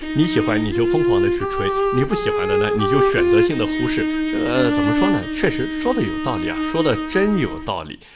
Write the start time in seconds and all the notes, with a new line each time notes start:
0.02 D#4
0.71 F4
1.39 G4
2.09 G#4
2.79 G4
3.16 F4
3.49 D#4
4.54 D4
5.21 D#4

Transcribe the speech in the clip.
你喜欢你就疯狂的去吹，你不喜欢的呢你就选择性的忽视。呃怎么说呢？确实说的有道理啊，说的真有道理。